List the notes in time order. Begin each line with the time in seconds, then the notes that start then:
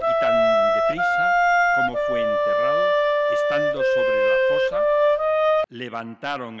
0.00 E5
0.96 F5
1.93 D5
3.76 C5
4.71 D5
5.17 D#5